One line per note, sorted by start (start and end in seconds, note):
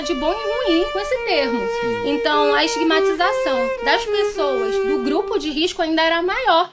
0.00 1.13 D5
1.13 2.30 A#4
2.31 2.60 G#4
2.60 2.89 A#4
2.89 3.19 G4
3.19 3.77 C5
3.77 4.06 A#4
4.06 4.34 G#4
4.34 5.50 G4